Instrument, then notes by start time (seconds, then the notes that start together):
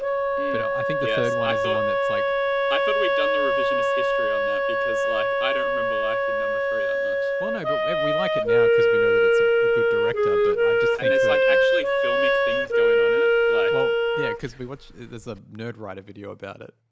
clarinet
0.00 C#5
7.63 D#5
8.45 A#4
10.13 G#4
10.54 A#4
11.01 C5
11.82 C#5
12.69 A#4